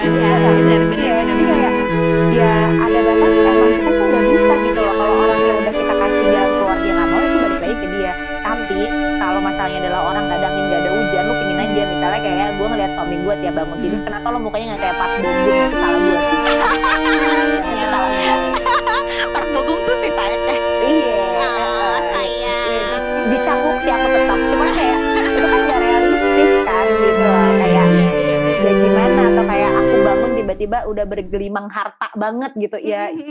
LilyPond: <<
  \new Staff \with { instrumentName = "violin" } { \time 4/4 \tempo 4 = 63 e'4 b'2 cis''4 | b'4 cis''4 d''4 e''4 | fis''1~ | fis''2.~ fis''8 g''8 |
a''16 ais''16 a''4 g''4 a''4 ais''8~ | ais''1 | g''2 a''8 g''8 f''4 | e''4 d''2 c''4 | }
  \new Staff \with { instrumentName = "violin" } { \time 4/4 b4 e'4 gis'4 a'4 | b'4 a'4 gis'4 a'4~ | a'1~ | a'2.~ a'8 ais'8 |
c''8 d''4 ais'4 dis''4 d''8~ | d''1~ | d''4 c''8 ais'8 a'4. b'8 | c''2 b'4 g'4 | }
  \new Staff \with { instrumentName = "viola" } { \time 4/4 gis4 b4 e'2~ | e'2 d'4 e'4 | d'1~ | d'1 |
dis'8 f'8 d'8 dis'4. f'4~ | f'1~ | f'4 e'2 f'8 g'8 | a'2 g'8 f'8 e'4 | }
  \new Staff \with { instrumentName = "cello" } { \time 4/4 e4 gis4 e4 a4 | gis4 a4 b4 cis'4 | d'2 d2~ | d2.~ d8 ais8 |
c'8 d'8 ais8 dis'8 d'8 c'4 ais8~ | ais1 | b4 c'4 cis'4 d'4 | a8 g8 f8 d8 g4 c4 | }
>>